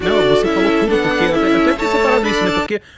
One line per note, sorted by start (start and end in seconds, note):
0.00 0.42 D4
0.00 0.44 F#4
0.00 1.77 A4
0.00 0.44 D5
0.43 0.88 C#4
0.43 0.87 E4
0.43 0.89 E5
0.87 1.33 B3
0.87 1.31 D4
0.87 1.34 F#5
1.31 1.79 C#4
1.31 1.76 E4
1.31 1.78 E5
1.77 2.22 A3
1.77 2.67 A4
1.77 2.21 C#5
1.77 2.23 A5
2.22 2.67 D4
2.22 2.67 D5
2.22 2.45 B5
2.45 2.67 A5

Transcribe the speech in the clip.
Não, você falou tudo, porque eu até, eu até tinha separado isso, né? Porque